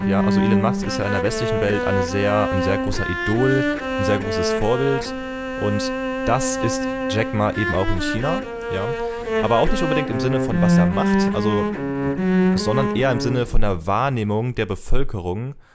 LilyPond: \new Staff \with { instrumentName = "cello" } { \time 4/4 \tempo 4 = 143 g2 c'8 b8 a4 | b4 c'2 f'4 | d'4 c'4 a4 ais4 | c'1~ |
c'2 f'8 e'8 d'8 c'8 | ais2 a8 ais8 c'4 | c4 f4 g4 gis4 | cis4 fis4 gis4 cis4 | }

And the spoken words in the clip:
Ja, also Elon Musk ist ja in der westlichen Welt eine sehr, ein sehr großer Idol, ein sehr großes Vorbild. Und das ist Jack Ma eben auch in China. Ja, aber auch nicht unbedingt im Sinne von was er macht, also sondern eher im Sinne von der Wahrnehmung der Bevölkerung